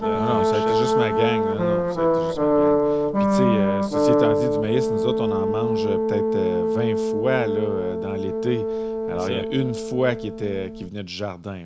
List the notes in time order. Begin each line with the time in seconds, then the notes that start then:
0.00 A3
1.57 F3
1.94 E3
2.35 D3
3.12 G3
3.90 D3
4.65 A3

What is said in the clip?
Là, non, non, ça a été juste ma gang. Non, non, ça a été juste ma gang. Puis, tu sais, euh, ceci étant dit, du maïs, nous autres, on en mange peut-être 20 fois là, dans l'été. Alors, il y a une fois qui était qui venait du jardin.